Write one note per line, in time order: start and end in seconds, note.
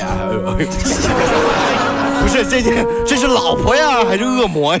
0.00 1.04 F#3
1.07 1.29 E3
1.29 1.54 D#3
1.54 1.80 C#3
1.82 2.60 C#4
2.63 3.13 A#3
3.13 3.91 B3
3.92 4.16 A#3
4.16 4.42 G#3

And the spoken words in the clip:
哎呦，不是这这这是老婆呀，还是恶魔呀？